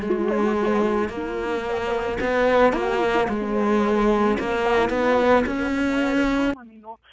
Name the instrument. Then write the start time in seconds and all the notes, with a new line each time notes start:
cello
0.00 G#3
1.09 A#3
2.20 B3
2.73 A#3
3.28 G#3
4.39 A#3
4.89 B3
5.45 C#4